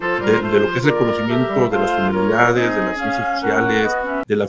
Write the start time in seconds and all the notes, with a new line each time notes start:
0.00 F3 F4 A4 C5
0.19 G3 A#4
0.41 A3 C5
0.65 F3
0.82 A#3 A#4 D5
1.26 A3 G4 E5
1.47 G3
1.69 A3 F4 C5 F5
2.11 A#3 A#4 C#5
2.52 C4 D#4 G#4 D#5
2.95 C#4 F5
3.41 A#3 F#4 F#5
3.82 B3 D#5
4.03 C#4 E5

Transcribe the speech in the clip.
de, lo que es el conocimiento de las humanidades, de las ciencias sociales, de la